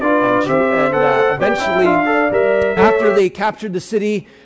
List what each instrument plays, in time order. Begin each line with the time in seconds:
0.00 tuba D4, trombone F4, horn B4, trumpet D5
0.45 tuba C4, trombone G4, horn C5, trumpet E5
0.92 tuba B3, trombone A4, trumpet F#5
1.13 tuba A3
1.39 tuba B3, trombone G4, horn D5, trumpet G5
1.57 tuba C#4, trombone E4, horn E5
1.84 tuba D4, trombone F4, trumpet F5
2.05 trombone A4, horn D5
2.30 tuba G3, trombone A#4, trumpet E5
2.75 tuba A3, trombone A4, horn C#5
3.00 trombone G4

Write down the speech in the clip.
And, and uh, eventually, after they captured the city,